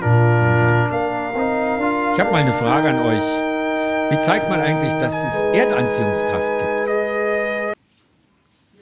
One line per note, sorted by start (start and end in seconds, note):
0.00 0.90 A#2
0.00 1.33 D4
0.00 0.88 F4
0.00 0.89 A#4
0.90 1.34 A#3
0.90 5.31 A#4
0.90 2.66 F5
1.34 1.77 C4
1.34 1.80 D#4
1.77 2.21 D4
1.77 2.20 F4
2.20 2.65 A#3
2.20 2.65 D4
2.65 4.41 D#4
2.65 6.88 D#4
2.65 5.09 G5
4.42 5.31 D#3
5.11 6.86 G#5
5.31 7.74 G#3
5.31 7.74 B4
6.86 7.74 G#4
6.86 7.74 D#5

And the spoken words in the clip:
Vielen Dank. Ich habe mal eine Frage an euch. Wie zeigt man eigentlich, dass es Erdanziehungskraft gibt?